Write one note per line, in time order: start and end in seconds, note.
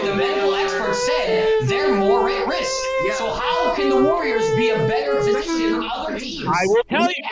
0.00 0.83 G4
0.83 1.25 B4
1.25 1.66 A4
1.66 2.48 G4
2.48 3.33 C5
3.38 3.75 B4
3.75 4.18 G4
4.20 5.04 A4
5.04 5.46 G#4
5.46 5.89 E4